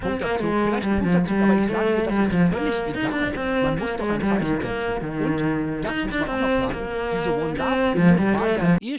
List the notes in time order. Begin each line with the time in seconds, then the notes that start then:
0.01 C4
0.21 A#3
0.39 G#3
0.83 G3
1.03 F3
1.27 G3
1.68 A3
2.08 G3
2.31 F3
2.52 A#3
2.94 D#4
3.11 D4
3.35 C4
3.78 A#3
3.99 G#3
4.21 G3
4.40 D#3
4.62 A#3
5.01 D#3
5.86 D#4
6.11 D4
6.27 C4
6.71 A#3
7.58 C4
7.96 F3
8.18 G3
8.38 A3
8.60 F3